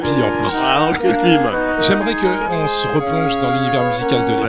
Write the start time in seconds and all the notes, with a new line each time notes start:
0.00 D4 F4 A#4 G#5
0.49 D#4 F#5
0.97 A#3 D4 F5
1.28 G#4
1.48 B3 D#4 F#4 D#5
1.75 A#3
1.98 G#3 G#4 G#5
2.24 A#4
2.46 G#4 C5
2.99 C#4 C#5 F5
3.74 B3
3.97 A#3 C#4 F#5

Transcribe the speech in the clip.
pie en plus. Ah, en que tu man. J'aimerais qu'on se replonge dans l'univers musical de Ouais,